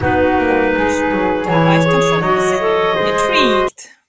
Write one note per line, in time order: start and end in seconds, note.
0.00 0.38 B3
0.00 1.46 D#4
0.00 0.71 F#4
0.00 1.48 B4
0.38 0.75 A#3
0.75 1.11 G#3
0.75 1.85 G#4
1.11 1.48 F#3
1.48 2.19 E3
1.48 1.84 E4
1.48 2.21 C#5
1.84 2.21 G#4
1.84 2.96 C#5
2.19 2.93 F#3
2.19 2.58 F#4
2.19 3.69 D#5
2.58 2.96 A4
2.96 3.69 G#3
2.96 3.33 G#4
2.96 3.69 C5
3.33 3.69 F#4